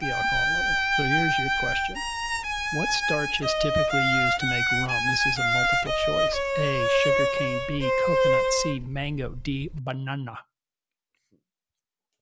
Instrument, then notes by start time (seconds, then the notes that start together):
violin
0.00 G5
1.94 A#5
2.43 G#5
3.42 D#5
3.90 F5
4.38 F#5
4.88 G#5
5.36 F5
5.86 D#5
6.33 C#5
7.80 C5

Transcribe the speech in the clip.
the alcohol level. So here's your question. What starch is typically used to make rum? This is a multiple choice. A, sugarcane. B, coconut. C, mango. D, banana.